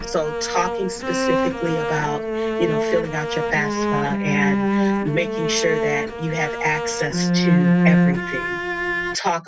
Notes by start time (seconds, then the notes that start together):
0.00 A#3
1.01 C4
1.51 A#3
2.04 A3
3.04 A#3
3.54 G#3
4.08 G3
5.06 A3
6.08 A#3
7.12 F3
8.14 F4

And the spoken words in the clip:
so, talking specifically about, you know, filling out your FAFSA and making sure that you have access to everything. Talk